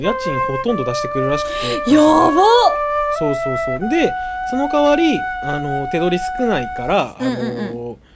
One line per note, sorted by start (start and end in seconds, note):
0.02 0.65 C5
0.66 1.91 D5
1.91 2.54 C#5
2.54 3.15 D5
3.15 3.78 E5
3.79 6.94 F#5